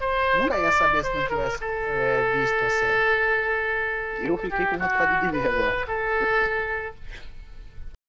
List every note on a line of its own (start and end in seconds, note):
0.00 0.51 C5
0.51 1.03 D5
1.03 1.29 C5
1.29 1.56 A#4
1.60 4.50 A4
4.50 4.76 G4
4.79 5.32 F#4
5.32 5.86 B4
5.87 6.94 A4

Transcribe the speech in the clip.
Nunca ia saber se não tivesse é, visto a série. Eu fiquei com vontade de ver agora.